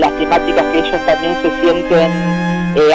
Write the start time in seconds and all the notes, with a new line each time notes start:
0.00 B3 D4 G4 G5
0.91 D#4 C5
0.98 C4
1.84 F3 G#5